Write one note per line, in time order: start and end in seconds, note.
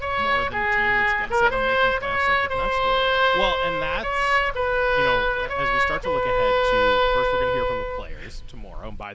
0.00 0.50 C#5
0.52 1.27 G#4
1.30 1.50 A#4
1.50 2.00 C5
2.01 2.49 C#5
2.49 3.99 C5
4.02 4.52 C#5
4.54 5.49 B4
5.49 5.99 C#5
6.03 8.03 B4